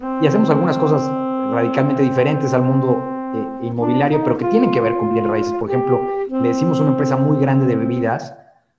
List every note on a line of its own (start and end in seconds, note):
0.00 3.74 C4
3.77 4.08 D4
4.08 4.38 D#4
4.38 5.62 F4
5.64 6.26 G4
6.26 8.12 C4